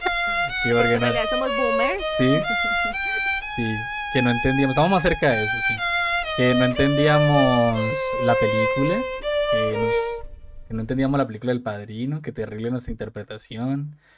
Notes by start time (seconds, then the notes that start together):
0.00 F5
0.49 F#5
0.72 F5
0.98 D#5
1.45 C#5
1.99 D#5
2.43 F5
2.93 G5
3.41 G#5
5.29 G5
5.78 F5
6.23 D#5
6.75 D5
7.73 C5
9.22 D5
9.72 A#4